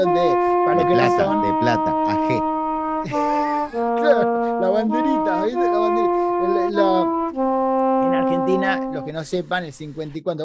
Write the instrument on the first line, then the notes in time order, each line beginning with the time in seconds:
saxophone
0.00 F4
1.23 D#4
3.07 D4
3.69 A#3
4.87 D#4
5.50 F4
6.71 E4
7.31 C4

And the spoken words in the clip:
dónde es. Para De lo que plata, son. de plata, AG. Claro, la banderita, ¿viste? La banderita. La- en Argentina, los que no sepan, el 54,